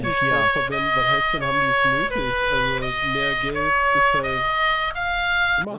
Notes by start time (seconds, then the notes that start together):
0.03 C#5
0.71 D#5
1.40 C#5
2.10 B4
2.81 D#5
3.54 C#5
4.23 D#5
4.94 F5